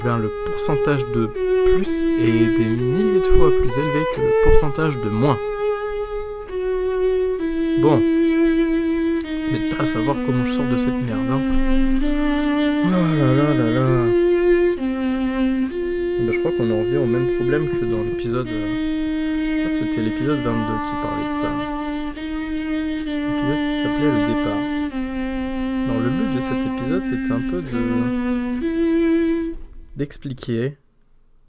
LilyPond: \new Staff \with { instrumentName = "viola" } { \time 4/4 \tempo 4 = 65 gis'4. fis'8 e'4 fis'4 | b'8 a'8 gis'2 fis'4 | e'2 dis'4 b4 | c'4 d'4 dis'4 f'4 |
c'4 f'2. | dis'2 d'2 | dis'4 d'2 c'4~ | c'2 b4 e'4 | }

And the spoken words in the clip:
bien le pourcentage de plus est des milliers de fois plus élevé que le pourcentage de moins. Bon, ça m'aide pas à savoir comment je sors de cette merde. Hein. Oh là là là là. Bah, je crois qu'on en revient au même problème que dans l'épisode. Euh, je crois que c'était l'épisode 22 qui parlait de ça. L'épisode qui s'appelait Le départ. Alors, le but de cet épisode, c'était un peu de. d'expliquer